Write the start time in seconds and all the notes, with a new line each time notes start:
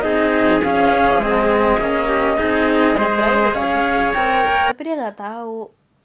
0.00 C4 D#4 G#4 D#5
0.63 C#4 F5
1.17 G#3 C4 D#5
1.78 A#3 C#4
2.07 G4
2.37 C4 D#4 G#4
2.97 G#3 G#4 C5
3.53 C#4 C#5 F5
4.13 C4 A#4 G5
4.47 A#3